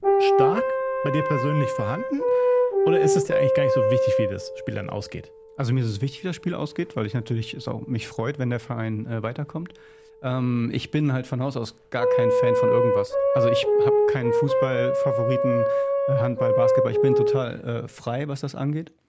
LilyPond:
\new Staff \with { instrumentName = "horn" } { \time 4/4 \tempo 4 = 110 g'4 c''2. | b'4 g'4 c''2 | a'1~ | a'1~ |
a'1~ | a'2 b'2 | cis''4 gis'4 ais'8 c''8 cis''4~ | cis''2 c''4 gis'4 | }